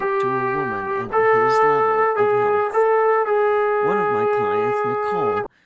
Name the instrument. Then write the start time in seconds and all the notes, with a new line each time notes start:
trombone
0.00 G4
1.12 A4
2.16 G#4
2.73 A4
3.26 G#4